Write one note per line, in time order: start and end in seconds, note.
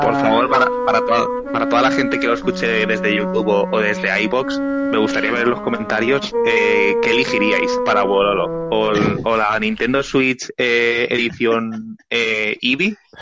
0.00 0.45 C#4
0.45 1.42 B3
1.43 2.40 C#4
2.42 4.36 F#3
4.38 5.33 C#4
5.33 6.29 G#3
6.31 7.25 A#3
7.25 8.22 B3
8.22 9.18 E3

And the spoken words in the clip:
Por favor, para, para, toda, para toda la gente que lo escuche desde YouTube o, o desde iBox, me gustaría ver en los comentarios eh, qué elegiríais para Bololo. O, la Nintendo Switch eh, edición eh, Eevee